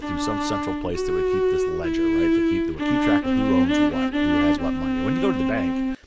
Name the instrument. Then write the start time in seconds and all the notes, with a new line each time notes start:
viola
0.01 D4
0.93 F#4
1.83 E4
2.79 D4
3.22 C4
3.67 D4
3.91 C4
4.12 D4
4.58 C4